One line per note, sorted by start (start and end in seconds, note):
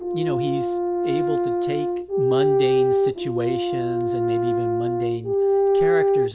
0.00 2.08 F4
2.08 3.13 G4
3.15 5.23 F4
5.23 6.29 G4